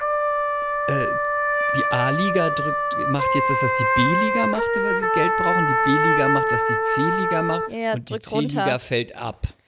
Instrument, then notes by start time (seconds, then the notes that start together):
trumpet
0.00 D5
3.18 C5
4.57 A#4
5.01 A4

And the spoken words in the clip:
äh, die A-Liga drückt, macht jetzt das, was die B-Liga machte, weil sie Geld brauchen. Die B-Liga macht, was die C-Liga macht. Ja, und die C-Liga fällt ab.